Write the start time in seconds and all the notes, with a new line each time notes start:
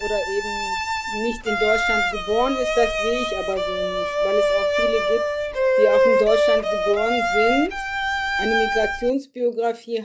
0.00 A5
1.45 F5
2.12 D#5
3.56 D5
5.54 C5
6.26 D5
6.62 D#5
6.96 F5
7.70 G5